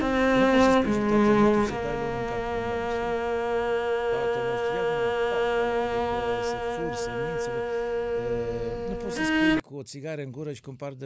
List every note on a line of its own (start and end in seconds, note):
0.00 0.83 C4
0.85 1.69 G#3
1.69 9.16 A#3
9.16 9.58 D#4